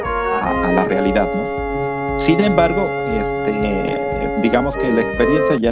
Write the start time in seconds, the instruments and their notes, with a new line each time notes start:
0.00 tuba A#3, trombone F4, horn A#4, trumpet C#5
0.24 trombone F#4
0.43 tuba C4, trombone F4, horn G#4, trumpet D#5
0.68 trombone D#4
0.89 tuba C#4, trombone C#4, trumpet F5
1.73 tuba C#3
3.89 tuba C#4
4.72 tuba G3, horn A#4, trumpet D#5
5.15 tuba A3, trombone C4, horn C5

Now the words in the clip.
a, la realidad, ¿no? Sin embargo, este, digamos que la experiencia ya